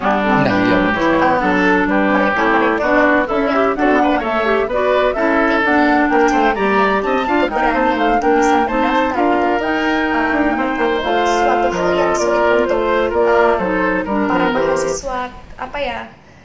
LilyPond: <<
  \new Staff \with { instrumentName = "flute" } { \time 4/4 \tempo 4 = 128 g'8 a'8 b'4 cis''4 a'4 | b'4 cis''4 d''4 e''4 | fis''4 e''4 d''4 e''4 | fis''4 g''4 ais''4 a''4 |
g''8 a''8 f''8 g''4 a''4 f''8~ | f''8 g''2. f''8~ | f''4 dis''4 d''4 c''4 | d''4 c''4 ais'4 c''4 | }
  \new Staff \with { instrumentName = "oboe" } { \time 4/4 d'4 g'2 a'4 | g'2 fis'4 e'4 | a'8 b'8 cis''4 b'4 a'4~ | a'4 ais'8 c''8 d''4 dis''8 f''8 |
ais'8 c''4 ais'4 c''4 ais'8~ | ais'2~ ais'8 c''4.~ | c''4 ais'8 a'8 ais'4 c''4 | ais'4 a'4 ais'2 | }
  \new Staff \with { instrumentName = "clarinet" } { \time 4/4 b8 c'8 d'4 e'4 d'4~ | d'4 e'4 d'4 a'8 g'8 | fis'8 d'8 a'8 g'8 fis'4 e'4 | d'2 g'4. f'8 |
dis'4. d'4 dis'4 f'8~ | f'8 dis'2. f'8~ | f'1~ | f'4 dis'4 d'4 g'4 | }
  \new Staff \with { instrumentName = "bassoon" } { \time 4/4 g4. fis8 e4 fis4 | g4 a4 b4 cis'4 | d'4 a4 b4 cis'4 | d'4 ais8 a8 g4 c'8 d'8 |
dis'8 c'8 a8 ais4 c'4 d'8~ | d'8 dis'4. d'8 c'8 ais8 a8~ | a4 f4 ais4 a4 | ais4 fis4 g8 f8 e4 | }
>>